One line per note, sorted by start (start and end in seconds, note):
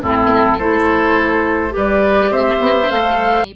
0.00 0.58 A2
0.00 0.60 C4
0.00 0.58 E4
0.00 0.59 A4
0.58 1.73 A3
0.58 1.70 E4
0.58 1.73 A4
0.58 1.74 C5
1.70 2.85 G4
1.70 2.31 B4
1.76 2.30 G3
1.76 2.32 D5
2.30 2.59 C4
2.30 3.44 C5
2.30 2.90 E5
2.60 2.89 B3
2.89 3.44 A3
2.89 3.44 A4
2.89 3.44 F5